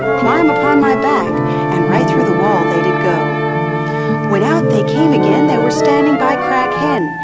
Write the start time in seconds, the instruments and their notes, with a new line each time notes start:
0.00 tuba A3, trombone C#4, horn A4, trumpet F5
0.22 tuba G3
0.42 tuba F3, trombone D4
0.64 tuba G3
0.82 tuba A3, trombone C#4, trumpet E5
1.05 horn G4
1.24 tuba D3, trombone A3, horn F4, trumpet D5
4.05 horn A4
4.93 trombone D4, trumpet F#5
5.78 tuba A3, trumpet E5
5.98 trombone C#4
6.17 tuba B3, trombone D4, trumpet D5
6.36 trombone F#4, horn F#4
6.59 trombone F4, horn G#4
6.80 tuba A3, horn A4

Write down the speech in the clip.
climb upon my back, and right through the wall they did go. When out they came again, they were standing by Crack Hen.